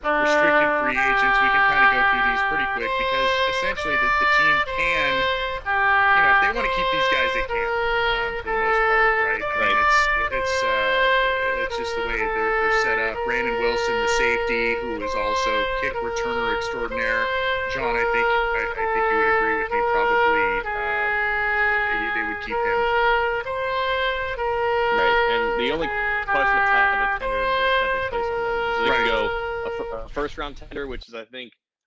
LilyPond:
\new Staff \with { instrumentName = "oboe" } { \time 4/4 \tempo 4 = 64 d'4 g'2 c''4 | d''4 c''4 g'4 c''4 | ais'4 a'4 d''4 c''4~ | c''8 ais'8 a'4 ais'2 |
c''4 ais'4 c''4 ais'4 | a'4 ais'4 gis'2 | ais'4 c''4 ais'4. gis'8 | g'4 c''4 ais'2 | }